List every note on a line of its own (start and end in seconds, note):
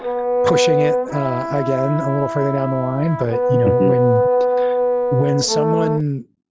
0.00 1.09 B3
1.09 3.27 E4
3.29 5.46 B3
5.46 6.00 A3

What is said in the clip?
pushing it uh, again a little further down the line. But you know, Mhm. when when someone